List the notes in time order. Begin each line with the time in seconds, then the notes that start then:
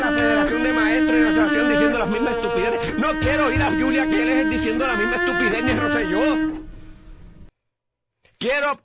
0.00 D4
0.49 D#4
1.44 D4
1.92 A#3
2.90 D#4
4.80 F4
5.53 D#4
5.77 D4
6.01 D#4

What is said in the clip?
la Federación de Maestros y la Asociación diciendo las mismas estupideces. No quiero oír a Julia Keller diciendo la misma estupidez ni a Rosselló. Quiero